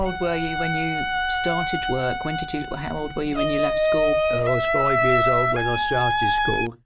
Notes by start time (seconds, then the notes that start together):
0.05 F#5
3.35 D#5
4.46 E5
5.56 G#5